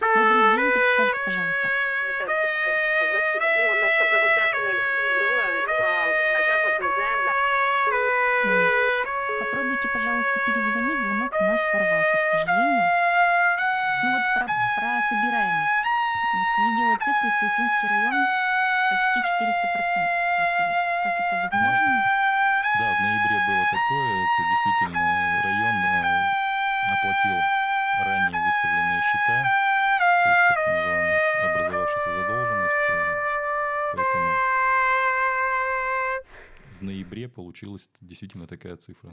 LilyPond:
\new Staff \with { instrumentName = "trumpet" } { \time 4/4 \tempo 4 = 53 a'8 b'8 cis''4 dis''4 e''4 | cis''4 dis''4 cis''4 b'4 | cis''2 dis''4 f''4 | fis''8. gis''4~ gis''16 ais''4 gis''4 |
fis''4 f''2 g''4 | gis''4 ais''4 gis''4 g''4~ | g''4 gis''4 g''8 f''8 dis''4 | d''2 c''2 | }